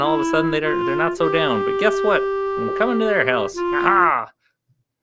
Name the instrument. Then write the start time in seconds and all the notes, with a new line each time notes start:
clarinet
0.00 E4
0.62 F4
1.17 G4
3.53 F4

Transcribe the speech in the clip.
all of a sudden they're they're not so down. But guess what? I'm coming to their house. Aha!